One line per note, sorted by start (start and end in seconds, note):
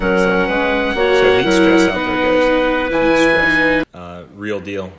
0.00 0.48 F#3
0.00 0.96 C#4
0.00 0.46 A#4
0.00 2.90 F#5
0.46 0.95 G#3
0.46 0.95 B4
0.95 1.43 A#3
0.95 1.43 F#4
0.95 1.44 C#5
1.43 1.93 F#3
1.43 1.92 E4
1.43 1.92 A#4
1.92 2.90 B3
1.92 2.89 D#4
1.92 3.83 B4
2.89 3.83 E3
2.89 3.37 E4
2.89 3.83 G#5
3.42 3.83 D#4